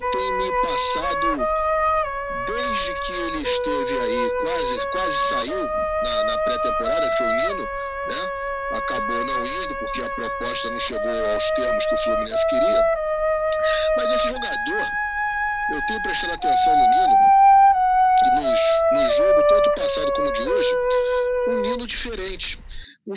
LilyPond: \new Staff \with { instrumentName = "flute" } { \time 4/4 \tempo 4 = 88 b'4. cis''8 dis''4 cis''4~ | cis''4 b'2 cis''4 | dis''2 e''4 cis''4~ | cis''1 |
dis''2 e''4 dis''4~ | dis''4 gis''2. | fis''4 g''4 fis''4 e''4 | d''4 cis''4 b'2 | }